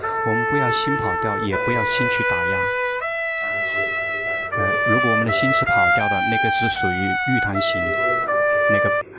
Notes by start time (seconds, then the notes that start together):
0.02 A4
1.51 B4
3.00 E5
4.51 D5
5.27 E5
5.66 F5
5.99 G5
6.75 F#5
7.53 E5
8.27 D5